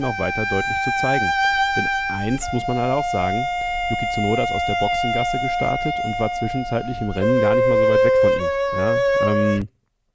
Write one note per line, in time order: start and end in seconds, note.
0.00 2.40 G5
2.40 7.20 F5
7.20 8.38 C5
8.38 9.58 C#5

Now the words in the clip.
noch weiter deutlich zu zeigen. Denn eins muss man halt auch sagen, Yuki Tsunoda ist aus der Boxengasse gestartet und war zwischenzeitlich im Rennen gar nicht mal so weit weg von ihm. Ja, ähm,